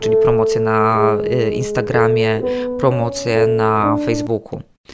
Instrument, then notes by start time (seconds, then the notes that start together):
tuba
0.00 A3
0.93 G#3
1.91 A3
2.41 B3
2.87 C#4
3.33 A3
3.83 D4